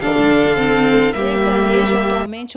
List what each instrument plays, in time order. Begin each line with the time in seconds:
0.00 cello D3, viola D4, violin A4 F5
0.56 viola C4
1.12 cello G3, viola A#3, violin G4 E5